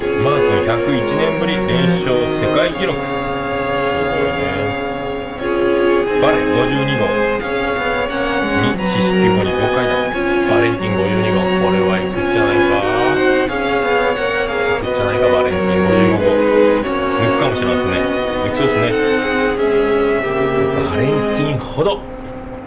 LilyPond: <<
  \new Staff \with { instrumentName = "violin" } { \time 4/4 \tempo 4 = 89 cis''2. dis''4 | f''1 | cis''4 gis''2 f''4 | fis''4 ais''4 gis''2 |
ais''2 gis''4 fis''4 | f''4 fis''8 f''8 dis''4 cis''4 | b'4 cis''4 dis''4. e''8 | fis''4 e''2 dis''4 | }
  \new Staff \with { instrumentName = "violin" } { \time 4/4 gis'4 ais'2~ ais'8 c''8 | cis''1 | gis'2 c''4 cis''4~ | cis''4 b'8 ais'8 dis''4 cis''4~ |
cis''2~ cis''8 b'8 ais'8 c''8 | cis''2 b'4 ais'4 | gis'4 fis'2~ fis'8 gis'8 | a'8 gis'4. g'4 gis'4 | }
  \new Staff \with { instrumentName = "viola" } { \time 4/4 f'2 fis'2 | gis'1 | f'4 dis'4 gis'2 | cis'4 fis'2 f'4 |
fis'2 f'4 fis'4 | gis'4 ais'8 gis'8 fis'4. e'8 | dis'4 cis'4 b8 cis'8 dis'4~ | dis'4 gis4 ais4 c'4 | }
  \new Staff \with { instrumentName = "cello" } { \time 4/4 cis'8 b8 ais8 gis8 fis8 f8 dis4 | cis1 | cis'4 c'4 gis4 cis'8 b8 | ais8 gis8 fis4 b4 cis'4 |
fis2 cis'4 dis'4 | cis'8 b8 ais4 b4 fis4 | gis4 ais4 b2 | c'4 cis'4 cis4 gis4 | }
>>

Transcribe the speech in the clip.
マー君101年ぶり連勝世界記録。すごいね。バレ52号。に四死球後に5回だ。バレンティン52号。これはいくんじゃないか。いくんじゃないかバレンティン。55号。抜くかもしれないですね。抜きそうですね。バレンティンほど